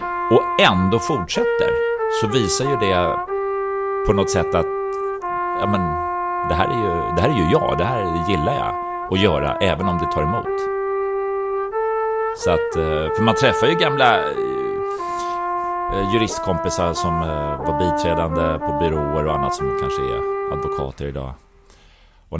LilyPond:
\new Staff \with { instrumentName = "trombone" } { \time 4/4 \tempo 4 = 92 f'2 ais'4 a'8 g'8 | f'4 g'2. | f'1~ | f'2 e'4 f'4 |
g'2 a'4 ais'8 g'8 | a'2 g'4 f'4~ | f'4 e'4 f'8 e'8 d'4 | c'8 d'8 e'8 f'8 g'2 | }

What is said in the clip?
och ändå fortsätter, så visar ju det på något sätt att ja, men, det, här är ju, det här är ju jag, det här gillar jag att göra, även om det tar emot. Så att, eh, för man träffar ju gamla eh, eh, juristkompisar som var biträdande på byråer och annat som kanske är advokater idag. Och